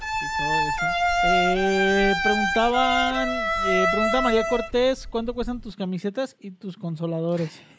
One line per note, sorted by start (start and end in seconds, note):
0.00 0.78 A5
0.78 1.55 F5
1.55 2.72 G5
2.72 3.11 F5
3.13 4.69 E5